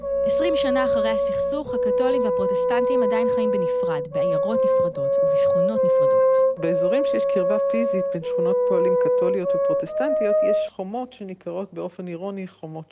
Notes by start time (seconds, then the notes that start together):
0.00 C#5
1.65 B4
4.11 C#5
4.49 C5
4.93 C#5
5.72 C5
6.56 C#5
8.22 B4
9.41 C#5
9.86 D#5